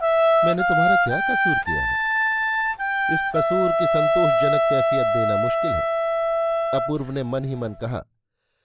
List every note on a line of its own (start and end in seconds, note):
0.00 0.56 E5
0.56 1.08 F5
1.08 1.64 G5
1.64 2.76 A5
2.78 3.33 G5
3.33 6.94 E5